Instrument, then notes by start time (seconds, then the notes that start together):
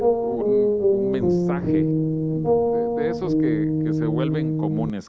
tuba
0.00 A#3
0.39 G#3
0.80 G3
1.21 F3
1.64 D#3
2.44 A#3
3.22 D#3